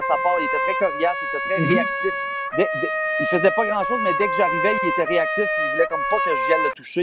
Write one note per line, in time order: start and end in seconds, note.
0.00 0.81 C5
0.81 2.50 C#5
2.51 3.78 D#5
3.79 4.19 C#5
4.19 5.03 C5
5.05 5.89 D#5
5.90 6.30 C#5
6.30 6.72 C5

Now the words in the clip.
sa part. Il était très coriace, il était très mm-hmm. réactif. il faisait pas grand-chose, mais dès que j'arrivais, il était réactif puis il voulait comme pas que j'y aille le toucher.